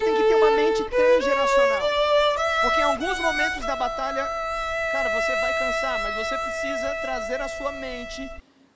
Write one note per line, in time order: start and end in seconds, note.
0.00 0.88 A4
0.91 1.20 B4
1.20 1.80 C#5
1.80 2.36 D5
2.36 2.96 E5
3.00 3.60 F#5
3.61 8.40 E5